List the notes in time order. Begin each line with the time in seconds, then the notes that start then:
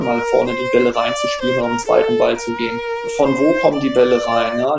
0.01 A#4
0.45 C5
0.94 D5
1.39 C5
1.61 A#4
1.85 A4
2.34 A#4
3.24 C5
3.72 D5